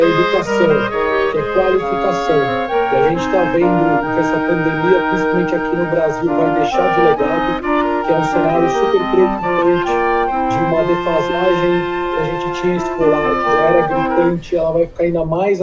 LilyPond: <<
  \new Staff \with { instrumentName = "flute" } { \time 4/4 \tempo 4 = 134 dis''1 | f''2 g''4 gis''4 | f''4 g''2.~ | g''2 f''4 g''4 |
gis''4 ais''4 g''2 | a''2 g''2 | a''1~ | a''2 g''2 | }
  \new Staff \with { instrumentName = "oboe" } { \time 4/4 c''4 ais'8 c''8 cis''4 c''4 | cis''2. c''4 | ais'1~ | ais'2. d''4 |
dis''4 d''8 ais'4. dis''4~ | dis''4 d''8 c''8 d''4 c''4~ | c''1~ | c''4 d''2 c''8 ais'8 | }
  \new Staff \with { instrumentName = "clarinet" } { \time 4/4 gis'4 ais'4 gis'8 g'8 gis'4~ | gis'2 ais'4 dis'4 | f'4 dis'2.~ | dis'2 f'4 ais'4 |
dis'4 f'4 dis'8 f'8 g'4 | c'4 f'2 e'4 | f'1~ | f'2. e'4 | }
  \new Staff \with { instrumentName = "bassoon" } { \time 4/4 gis4 g4 dis4 gis4 | cis4 cis'8 c'8 ais4 c'4 | d'4 dis'2 dis4~ | dis4 dis'4 d'4 c'8 ais8 |
c'4 d'4 dis'8 d'8 c'8 ais8 | gis8 g8 f4 ais4 c'4 | f2. f'4~ | f'8 e'8 d'8 c'8 ais4 c'4 | }
>>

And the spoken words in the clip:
a educação, que é qualificação. E a gente está vendo o que essa pandemia, principalmente aqui no Brasil, vai deixar de legado, que é um cenário super preocupante de uma defasagem que a gente tinha escolar, que já era gritante, ela vai ficar ainda mais